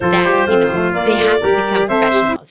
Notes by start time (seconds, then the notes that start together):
0.00 F3 F4 A4 C5
0.23 G3 G4
0.46 A3 C4 F4
0.70 F3 A3
0.92 A#3 D5
1.17 A3
1.40 G3 G4 A#4
1.88 C4 A4 C5 E5
2.11 G4
2.28 E4